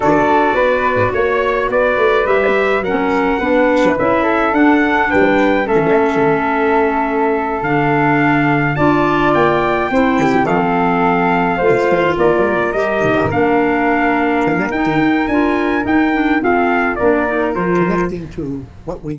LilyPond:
<<
  \new Staff \with { instrumentName = "trumpet" } { \time 4/4 \tempo 4 = 106 d''2 cis''4 d''4 | e''4 fis''2 e''4 | fis''4 g''4 e''2~ | e''4. f''2 a''8~ |
a''8 g''2 f''4.~ | f''4. d''4 dis''4 f''8~ | f''2 g''4 gis''4 | g''4 f''4 d''4 c''4 | }
  \new Staff \with { instrumentName = "flute" } { \time 4/4 a'4 b'4 cis''4 b'4~ | b'4 ais'4 b'4. a'8~ | a'4 b'4 a'2~ | a'2.~ a'8 d''8~ |
d''4. c''8 g'8 a'4.~ | a'8 c''4 ais'2~ ais'8~ | ais'1~ | ais'4 a'4 ais'2 | }
  \new Staff \with { instrumentName = "clarinet" } { \time 4/4 fis'1 | g'4 cis'4 d'4 e'4 | d'2 cis'2~ | cis'4. d'2 f'8~ |
f'4. e'4 c'4.~ | c'8 f'2 g'4 d'8~ | d'2 dis'4 f'4 | dis'8 d'8 c'4 d'8 dis'8 f'4 | }
  \new Staff \with { instrumentName = "tuba" } { \time 4/4 d'4 b4 ais4 b8 a8 | g4 fis4 b4 cis'4 | d'4 g4 a2~ | a4. d2 d'8~ |
d'8 ais4 c'4 f4.~ | f8 a4 ais4 g8 dis8 ais8~ | ais2 dis'4 d'4 | dis'4 f'4 ais4 f4 | }
>>